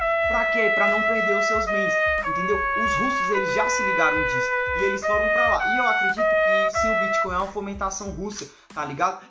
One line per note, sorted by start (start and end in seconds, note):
0.00 1.66 E5
1.66 2.22 D#5
2.23 3.33 C#5
3.33 5.01 B4
5.02 5.58 D#5
5.59 6.15 F#5
6.17 6.73 D#5
6.74 7.30 E5